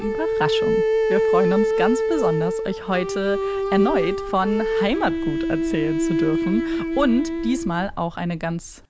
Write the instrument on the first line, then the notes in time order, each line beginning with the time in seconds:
viola
0.00 A4
2.91 G4
4.41 A4
4.90 E4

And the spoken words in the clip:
Überraschung. Wir freuen uns ganz besonders, euch heute erneut von Heimatgut erzählen zu dürfen und diesmal auch eine ganz